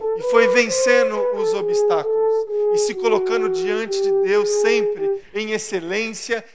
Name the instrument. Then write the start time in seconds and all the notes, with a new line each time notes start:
horn
0.00 A4
0.19 B4
0.67 C5
1.13 B4
1.35 A4
1.57 G#4
2.01 A4
2.46 G#4
2.91 F#4
3.86 G4
4.30 G#4
4.97 G4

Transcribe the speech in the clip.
e foi vencendo os obstáculos e se colocando diante de Deus sempre em excelência,